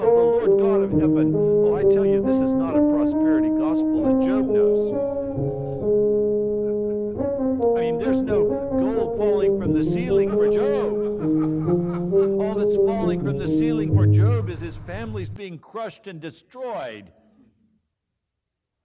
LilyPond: \new Staff \with { instrumentName = "tuba" } { \time 4/4 \tempo 4 = 134 ais4 g4 dis4 gis4 | g4 c'4 d'4 dis'4~ | dis'4 c'4 gis4 cis'4 | cis4 gis2. |
cis'8 c'8 ais4 c'8 gis8 cis'8 c'8 | ais8 gis8 g8 dis8 f8 g8 gis4~ | gis4 dis4 f4 g4 | gis8 g8 f8 cis8 dis4 gis,4 | }